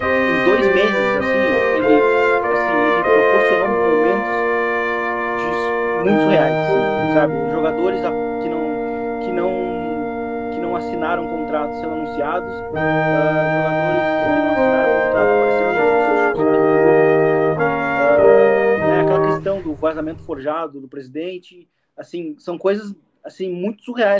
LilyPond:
<<
  \new Staff \with { instrumentName = "trumpet" } { \time 4/4 \tempo 4 = 99 dis''4 d''4 dis''4 f''4 | d''4 dis''4 d''2~ | d''2 g''2 | f''1~ |
f''1~ | f''4 g''2.~ | g''4 f''2 dis''4~ | dis''4 f''4 dis''4. cis''8 | }
  \new Staff \with { instrumentName = "horn" } { \time 4/4 c''4. b'8 c''2 | ais'4 c''4 ais'2~ | ais'1~ | ais'1~ |
ais'1~ | ais'1 | c''2 ais'8 gis'8 g'4~ | g'4 ais'2 g'4 | }
  \new Staff \with { instrumentName = "trombone" } { \time 4/4 g'2. f'4~ | f'1~ | f'2 dis'2 | d'1~ |
d'1~ | d'4 dis'2.~ | dis'2 d'4 ais4~ | ais4 cis'4 ais4 dis'4 | }
  \new Staff \with { instrumentName = "tuba" } { \time 4/4 c'4 g4 c'8 ais8 a4 | ais4 a4 ais2~ | ais2 dis4 g8 dis8 | ais1~ |
ais1~ | ais4 dis2 dis'8 d'8 | c'8 ais8 gis4 ais4 dis4~ | dis4 ais4 g4 dis4 | }
>>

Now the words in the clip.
em dois meses, assim, ele, assim, ele proporcionou momentos de muito surreais, assim, sabe? Jogadores que não, que não, que não assinaram contratos sendo anunciados, uh, jogadores que não assinaram contrato aparecendo em vídeos institucionais do clube, uh, né, aquela questão do vazamento forjado do presidente, assim, são coisas assim muito surreais